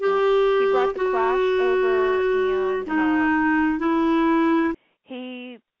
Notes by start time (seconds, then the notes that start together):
0.00 G4
0.95 F#4
2.86 D#4
3.78 E4